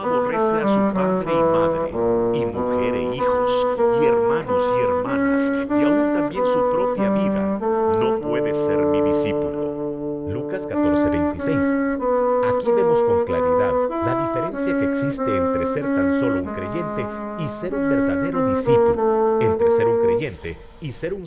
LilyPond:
\new Staff \with { instrumentName = "bassoon" } { \time 4/4 \tempo 4 = 95 b8 a8 g8 fis8 e4 ais,4 | b,4 b4 ais4 b4 | cis'4 d'4 b4 g4 | a4 d2.~ |
d4 d'4 cis'4 b4 | ais4 b4 e'4 cis'4 | c'4 cis'4 gis2 | cis'4 c'8 ais8 a4 ais4 | }